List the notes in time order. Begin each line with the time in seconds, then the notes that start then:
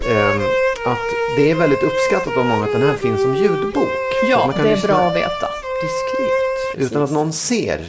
0.01 C#5
0.38 C5
0.75 A#4
1.51 C5
2.26 A#4
2.62 G#4
3.00 G4
3.73 C5
4.51 D5
5.62 C5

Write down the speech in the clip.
Eh, att det är väldigt uppskattat av många att den här finns som ljudbok. Ja, det är lyssna bra att veta. Diskret. Utan att någon ser.